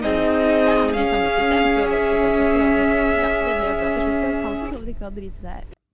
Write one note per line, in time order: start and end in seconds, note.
0.00 0.93 C4
0.00 0.94 D#4
0.00 4.73 G#4
0.00 0.92 D#5
0.92 4.68 C#4
0.92 1.86 F5
0.98 4.73 C#4
1.90 4.71 E5